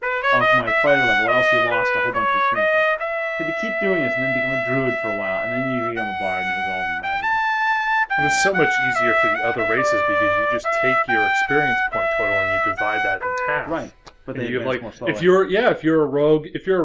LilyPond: \new Staff \with { instrumentName = "trumpet" } { \time 4/4 \tempo 4 = 141 b'8 cis''8 dis''8 e''8 fis''4 dis''4 | b'4 cis''4 dis''4 e''4~ | e''1~ | e''2 fis''2~ |
fis''8 g''8 a''2 g''4 | fis''4 e''4 fis''8 e''8 d''4~ | d''4 e''4 g''4 fis''4 | e''2 fis''4 b'4 | }